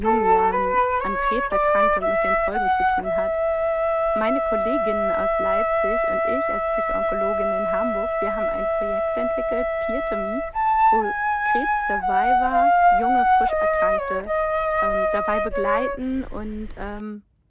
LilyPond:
\new Staff \with { instrumentName = "flute" } { \time 4/4 \tempo 4 = 120 a'4 b'4 cis''4 d''4 | e''4 fis''4 e''2~ | e''1~ | e''1~ |
e''1~ | e''4 a''4 gis''2 | fis''4 f''4 fis''4 dis''4 | cis''8 dis''2~ dis''8 cis''4 | }